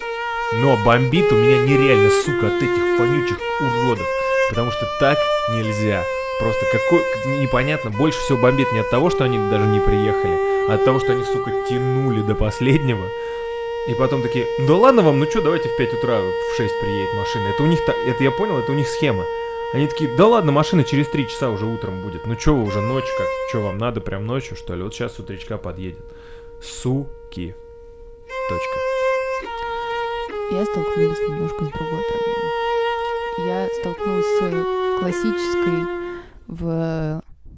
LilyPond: \new Staff \with { instrumentName = "violin" } { \time 4/4 \tempo 4 = 53 ais'4 gis'8 g'8 f'4 ais'8 c''8 | d''4 c''2 b'4 | g'2. ais'4~ | ais'1~ |
ais'1 | c''4 ais'2.~ | ais'4 c''4 ais'8. gis'4~ gis'16 | ais'2 gis'8 fis'8 f'4 | }